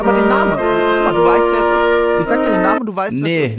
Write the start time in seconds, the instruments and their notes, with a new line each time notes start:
0.00 bassoon G3, clarinet G4, oboe A#4, flute D#5
0.57 bassoon A3, clarinet F4, oboe C5
1.12 bassoon A#3, oboe A#4, flute D5
2.24 bassoon C4, clarinet D#4, flute D#5
2.52 oboe A4